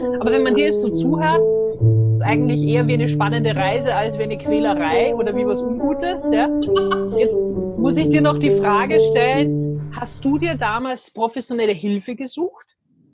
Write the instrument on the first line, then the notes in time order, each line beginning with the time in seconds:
tuba
0.00 B3
0.23 A3
0.45 G#3
0.89 E3
1.31 A3
1.80 A2
2.24 D3
3.55 C#4
4.44 D4
4.90 A#3
5.32 B3
5.79 C#4
6.21 D4
6.66 G3
7.12 A3
7.31 G3
7.54 F#3
7.77 E3
8.00 D3
8.43 G3
8.89 A3
9.32 D3